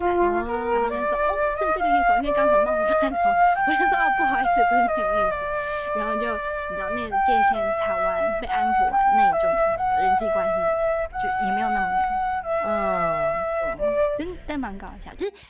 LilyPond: \new Staff \with { instrumentName = "flute" } { \time 4/4 \tempo 4 = 135 f'4 ais'4 d''4. dis''8 | f''4 d''4 dis''4 f''4 | g''2 f''4 dis''4 | d''1 |
g''4 e''2 fis''4 | g''4 e''4 fis''4 e''4~ | e''4 fis''2. | e''2. d''4 | }